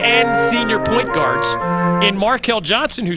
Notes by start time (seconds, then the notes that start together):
0.00 C#3 A#3 A#4 F5
0.53 C3 D#4 D#5
0.82 A4
1.05 A#2 F4 A#4 C#5
1.59 F3 A4 C5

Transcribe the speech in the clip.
end senior point guards in Markell Johnson, who